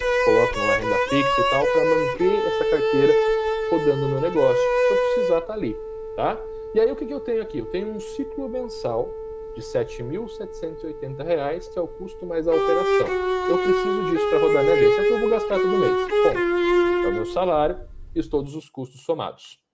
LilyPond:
\new Staff \with { instrumentName = "violin" } { \time 4/4 \tempo 4 = 110 b'4 cis''8 b'8 cis''4 b'4 | a'1 | b'2 a'2~ | a'1~ |
a'1~ | a'2. g'4 | fis'2 gis'2~ | gis'8 fis'4 gis'8 f'2 | }